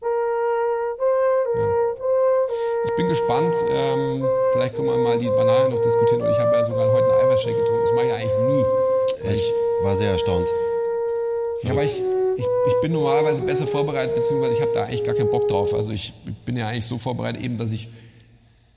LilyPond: \new Staff \with { instrumentName = "horn" } { \time 4/4 \tempo 4 = 121 ais'2 c''4 ais'4 | c''4 ais'2.~ | ais'8 c''4 ais'4 c''4 ais'8~ | ais'8 d''4 c''4. ais'4~ |
ais'8 c''2 ais'4.~ | ais'2.~ ais'8 gis'8 | fis'4 b'4 ais'4 fis'8 gis'8 | ais'2 gis'2 | }